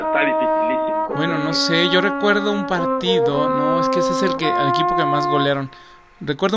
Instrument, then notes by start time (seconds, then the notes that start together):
trombone
0.00 D#4
1.11 C#4
2.76 C4
3.03 A#3
3.33 C4
4.41 F4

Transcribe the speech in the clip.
está dificilísimo. bueno, no sé, yo recuerdo un partido, no, es que ese es el que el equipo que más golearon. Recuerdo